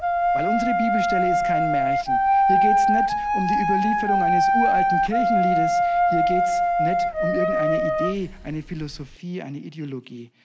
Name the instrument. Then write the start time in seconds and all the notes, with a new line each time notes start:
flute
0.00 F5
2.05 G5
3.07 G#5
4.07 G5
5.10 F5
7.12 D#5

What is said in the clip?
Weil unsere Bibelstelle ist kein Märchen. Hier geht es nicht um die Überlieferung eines uralten Kirchenliedes. Hier geht es nicht um irgendeine Idee, eine Philosophie, eine Ideologie.